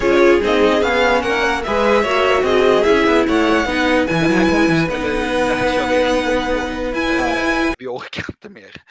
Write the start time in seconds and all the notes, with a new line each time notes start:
0.00 C#4 F4 G#4 C#5
0.41 C4 D#4 D#5
0.81 B3 C#4 F5
1.22 A#3 A#4 F#5
1.63 G#3 G#4 B4 E5
2.02 A#3 F#4 C#5
2.42 C4 G#4 D#5
2.83 C#4 E4 E5
3.06 B3
3.27 A3 C#5 F#5
3.65 B3 D#4 B4
4.06 E3 E4 G#5
4.28 F#3
4.49 G#3
4.68 E3
4.88 B3 D#4 F#5
6.92 E4 G#5